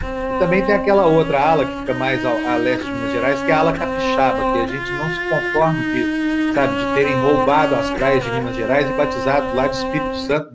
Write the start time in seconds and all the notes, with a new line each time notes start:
0.02 C4
0.94 C#4
1.87 D#4
2.82 C#4
3.77 C4
4.68 F4
5.62 D#4
6.57 C#4
7.02 C4
7.49 C#4
8.01 C4
8.21 A#3
8.42 C4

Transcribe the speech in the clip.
E também tem aquela outra ala que fica mais a, leste de Minas Gerais, que é a ala capixaba, que a gente não se conforma de, sabe, de terem roubado as praias de Minas Gerais e batizado lá de Espírito Santo,